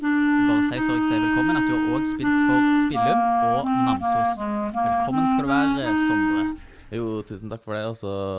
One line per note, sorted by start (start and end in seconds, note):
0.00 0.72 D4
0.74 2.18 D#4
2.20 2.92 D4
2.92 3.62 A#3
3.62 3.98 C4
3.99 4.35 A#3
4.35 4.71 G#3
4.73 5.09 A#3
5.09 5.42 C4
5.42 5.79 C#4
5.81 6.54 D#4